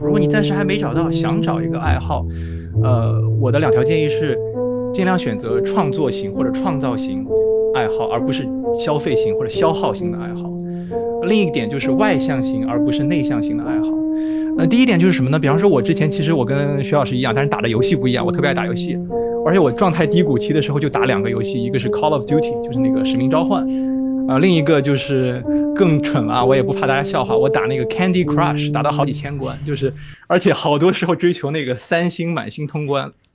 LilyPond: \new Staff \with { instrumentName = "tuba" } { \time 4/4 \tempo 4 = 66 d4 e4 e,4 a,4 | a4 b4 g4 c'4 | a4 c'8 ais8 a8 g8 f4 | ais4 c'4 d'4 dis'4 |
c'4 g2 gis8 g8 | f4 ais4 gis4 g4 | gis8 ais8 c'2 cis'4 | d'4 g4 a4 d4 | }